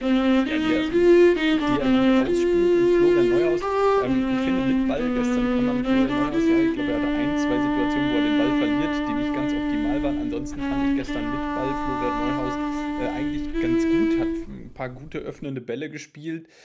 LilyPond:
\new Staff \with { instrumentName = "viola" } { \time 4/4 \tempo 4 = 133 c'4 dis'4 f'4 dis'8 d'8 | c'4 f'2. | g'4 c'2 b4~ | b4 c'8 d'8 e'4 d'4~ |
d'1~ | d'2.~ d'8 cis'8~ | cis'8 d'2.~ d'8~ | d'2 e'2 | }